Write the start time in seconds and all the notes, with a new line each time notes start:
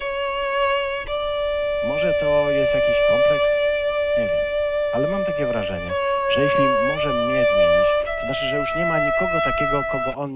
0.00 C#5
1.07 D5
5.89 C#5
6.96 D5
8.06 E5